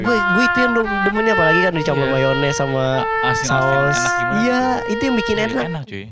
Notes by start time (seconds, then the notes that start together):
0.03 F4
0.84 G4
1.14 A4
1.73 A#4
2.91 A4
3.46 F4
4.62 A#4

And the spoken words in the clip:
gue gue itu yang dem- demennya apalagi kan dicampur Iya. mayones sama asin-asin saus. enak gimana Iya, gitu. itu yang bikin Iya, enak. enak cuy.